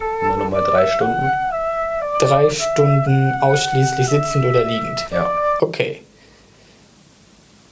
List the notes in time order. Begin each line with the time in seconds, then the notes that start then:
0.00 A4
0.52 D5
0.77 E5
1.00 F#5
1.51 E5
2.01 D5
2.58 E5
3.06 F#5
4.07 E5
5.11 D5